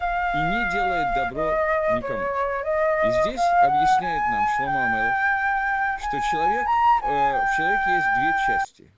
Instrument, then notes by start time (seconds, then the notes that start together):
flute
0.00 F5
1.34 D#5
2.01 C#5
2.63 D#5
3.36 F5
3.67 F#5
4.01 G#5
4.65 G5
6.00 G#5
6.66 A#5
7.01 G#5
7.32 G5